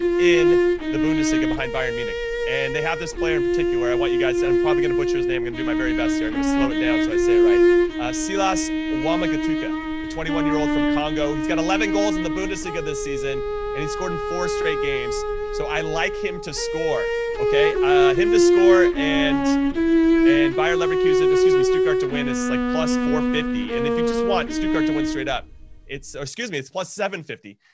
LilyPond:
\new Staff \with { instrumentName = "viola" } { \time 4/4 \tempo 4 = 76 f'4 dis'4 ais'2 | f'2. dis'4 | cis'8 dis'8 f'4 dis'2~ | dis'4 d'4 dis'2 |
gis'1~ | gis'4 ais'4 gis'8 fis'8 f'4 | cis'4 e'4 fis'2 | b2 ais4 dis'4 | }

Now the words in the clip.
in the Bundesliga behind Bayern Munich. And they have this player in particular. I want you guys, I'm probably going to butcher his name. I'm going to do my very best here. I'm going to slow it down so I say it right. Uh, Silas Wamangituka, a 21 year old from Congo. He's got 11 goals in the Bundesliga this season, and he scored in four straight games. So I like him to score. Okay, uh, him to score and and Bayer Leverkusen, excuse me, Stuttgart to win is like plus 450. And if you just want Stuttgart to win straight up, it's or excuse me, it's plus 750.